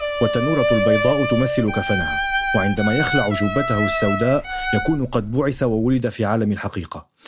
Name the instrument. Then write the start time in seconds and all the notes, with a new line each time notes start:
violin
0.00 D5
1.67 G5
2.76 F#5
3.30 E5
4.43 F#5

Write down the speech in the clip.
والتنورة البيضاء تمثل كفنها وعندما يخلع جبته السوداء يكون قد بعث وولد في عالم الحقيقة.